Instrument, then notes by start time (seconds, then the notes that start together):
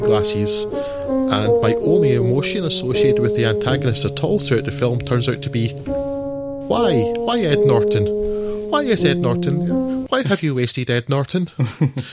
tuba
0.00 G#3
0.72 C#4
1.07 C4
1.44 A#3
1.81 G#3
2.16 F#3
2.93 G#3
3.68 C#3
5.86 C#4
6.75 A#3
7.50 G#3
8.98 F3
9.69 C4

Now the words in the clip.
glasses, and my only emotion associated with the antagonist at all throughout the film turns out to be why? Why Ed Norton? Why is Ed Norton there? Why have you wasted Ed Norton?